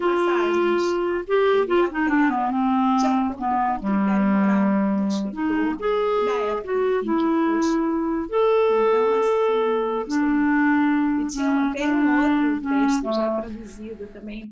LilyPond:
\new Staff \with { instrumentName = "clarinet" } { \time 4/4 \tempo 4 = 143 f'2. g'4 | f'8 dis'8 d'8 b8 c'2 | b4 g2.~ | g8. dis'4 gis'2 fis'16~ |
fis'8. e'2. a'16~ | a'1 | d'2. cis'4 | d'2 cis'4 a4 | }